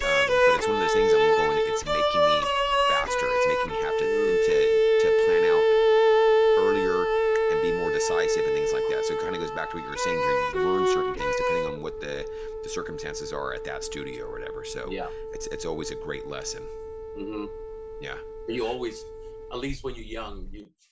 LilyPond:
\new Staff \with { instrumentName = "violin" } { \time 4/4 \tempo 4 = 98 cis''8 b'8 a'2 d''4 | cis''4 b'4 a'2~ | a'1~ | a'1~ |
a'16 b'4 fis'4 b'4 a'8.~ | a'1~ | a'1~ | a'1 | }